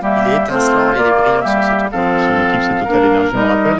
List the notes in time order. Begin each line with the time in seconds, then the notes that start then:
0.00 G3 A#3 G4 E5
0.49 A3 C4 F4 C5
0.97 A#3 D5
1.40 G3 G4 E5
1.91 F3 C4 A4 F5
2.84 A#3 D4 A#4
3.32 G3 D#4 D#5